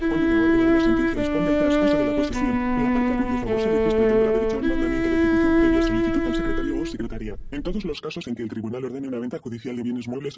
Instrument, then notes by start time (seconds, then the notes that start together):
viola
0.00 E4
1.15 D4
2.32 B3
3.46 A3
4.62 E4